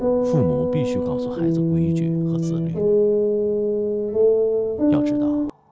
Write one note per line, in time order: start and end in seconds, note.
0.00 1.36 B3
1.36 2.74 E3
2.74 4.12 G#3
4.12 4.78 A3
4.78 5.47 D4